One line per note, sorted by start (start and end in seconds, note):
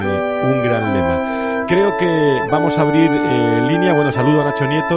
0.00 0.84 B3
0.00 0.82 G4
0.00 0.85 D5
0.00 1.64 G5
0.82 1.67 C4
0.82 2.47 E4
0.82 1.26 C5
1.26 1.67 A#4
1.68 2.51 C#4
1.68 4.95 A4
1.68 2.48 A5
2.48 4.12 D4
2.48 3.71 F#5
3.72 4.13 G5
4.12 4.94 C#4
4.12 4.94 E4
4.12 4.95 A5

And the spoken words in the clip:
eh, un gran lema. Creo que vamos a abrir eh, línea. Bueno, saludo a Nacho Nieto,